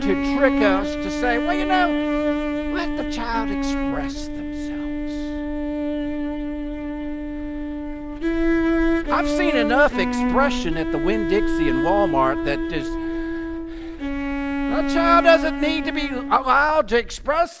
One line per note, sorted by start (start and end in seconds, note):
0.00 0.81 C#4
0.81 3.28 D4
3.33 4.12 C#4
4.12 8.21 D4
8.21 9.03 E4
9.06 9.88 D4
9.91 10.70 B3
10.70 13.98 E4
13.98 16.45 C#4